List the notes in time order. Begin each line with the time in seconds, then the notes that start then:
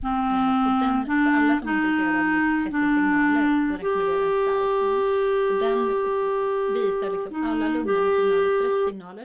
0.02 C4
1.06 D4
1.64 D#4
2.70 D4
3.81 G4
7.30 D#4
7.84 G4